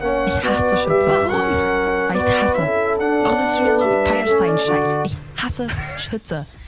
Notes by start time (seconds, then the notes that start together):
0.00 A#3 C#4 C#5 F#5
0.41 B3 F#4 B4 D5
0.84 G3 G4 E5
1.29 F#3 C#4 A#4 F#5
2.12 B3 F#4 B4 D5
2.53 C#4 E4 E5
2.65 A4
2.98 D4 F#5
3.21 C#4
3.40 B3 B4
3.63 A3
3.80 G3 E5
4.23 A3 C#4 A4
4.46 D5
4.65 D3 F#4